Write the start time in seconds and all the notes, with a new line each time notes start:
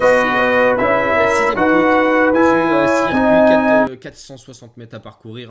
0.00 B3 F#4 B4 D#5
0.77 C#4 E4 E5
1.15 A#4
1.55 D#4 F#4 B4 F#5
2.32 E4 G#5
2.70 C#5
3.11 C4 D#4 D#5